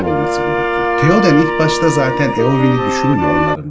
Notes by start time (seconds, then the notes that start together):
0.00 A#3 F4 F5
0.06 D5
1.45 A#5
2.34 D#4 G4 D#5
2.57 D4
2.76 C4 A5
3.16 D4 F#4 D5